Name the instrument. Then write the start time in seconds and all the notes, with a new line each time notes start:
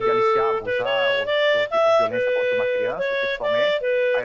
clarinet
0.00 A4
0.65 B4
0.85 C#5
1.26 D5
1.70 E5
2.10 B4
2.98 C#5
3.41 D5
3.80 B4